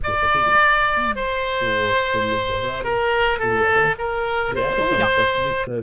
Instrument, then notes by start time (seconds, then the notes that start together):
oboe
0.03 D5
1.15 C5
2.84 A#4
3.38 A4
3.98 A#4
4.55 C5